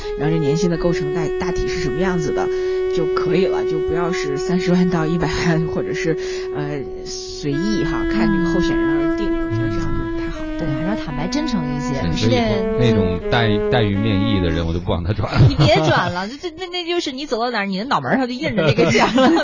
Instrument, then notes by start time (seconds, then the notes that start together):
viola
0.00 G#4
0.72 F#4
7.50 E4
10.34 D#4
11.08 B3
12.49 A3
13.20 G#3
13.93 C#4